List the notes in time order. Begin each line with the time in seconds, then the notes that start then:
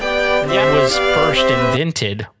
0.00 B3 G4 D5 G5
0.44 C4 C5 E5
0.89 B3 D5 F5
1.32 C4 C5 E5
1.55 B4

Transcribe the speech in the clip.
Yeah. was first invented.